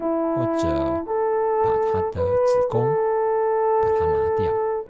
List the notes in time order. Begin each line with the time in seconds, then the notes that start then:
0.00 E4
1.06 A4
2.16 B4
2.71 A4